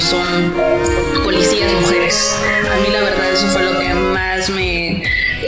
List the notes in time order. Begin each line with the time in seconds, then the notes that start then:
0.00 A#3 C#4 F4 F5
0.26 C4 D#4
0.52 C#4 F4 A#4
0.79 D#4
1.03 C#4 D#4
1.29 C4 A4 C5
1.57 A#3 F4 A#4 C#5
1.85 C#5
2.07 G#3 G#4 D#5
2.62 C5
3.11 C#4 C#5 F5
3.90 B4